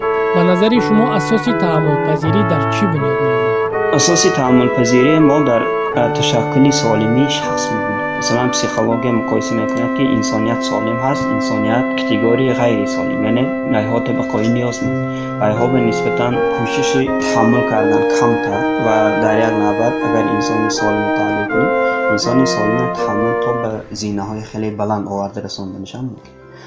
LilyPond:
<<
  \new Staff \with { instrumentName = "trumpet" } { \time 4/4 \tempo 4 = 81 cis''4 b'2 a'4 | cis''4 dis''4 e''4 cis''4 | fis''2 d''2 | e''1~ |
e''1~ | e''4 f''4 g''4 dis''4 | gis''4 g''4 gis''2 | g''4 f''4 dis''4 d''4 | }
  \new Staff \with { instrumentName = "horn" } { \time 4/4 a'2 gis'4 e'4 | a'2 b'4 a'4~ | a'2 g'2~ | g'1~ |
g'1~ | g'4 gis'4 ais'4 gis'4 | ais'1~ | ais'4 c''4 ais'8 a'8 ais'4 | }
  \new Staff \with { instrumentName = "trombone" } { \time 4/4 e'4 fis'4 e'8 d'8 cis'4 | e'4 fis'4 e'2 | d'1 | c'1~ |
c'1~ | c'2 cis'4 dis'4 | ais4 dis'2 f'4 | dis'4 c'4 f'2 | }
  \new Staff \with { instrumentName = "tuba" } { \time 4/4 a4 d4 e4 a,4 | a4 gis8 fis8 gis4 a4 | d2 b2 | c'1~ |
c'1 | c4 f4 ais4 c'4 | d'4 dis'2 d'4 | dis'4 a4 f4 ais4 | }
>>